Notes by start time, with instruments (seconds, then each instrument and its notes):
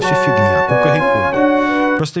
0.00 tuba F#3, trombone F#4, horn C#5, trumpet A5
0.68 tuba B3, horn D5, trumpet G#5
0.99 tuba C#4, trombone F4, horn C#5
1.32 tuba D4, trombone F#4, trumpet F#5
1.68 horn B4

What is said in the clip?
все фигня, кукарекоды. Просто,